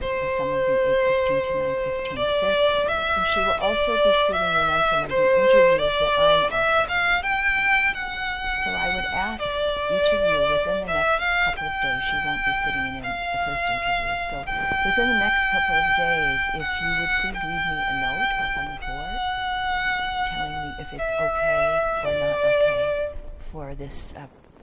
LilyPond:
\new Staff \with { instrumentName = "violin" } { \time 4/4 \tempo 4 = 83 c''2. d''4 | e''4 d''4 e''4 c''4 | d''4 e''8 f''8 g''4 fis''4~ | fis''4 d''2 e''8 f''8 |
g''2 f''2 | g''2. fis''4 | g''2 fis''2~ | fis''4 e''4. d''4. | }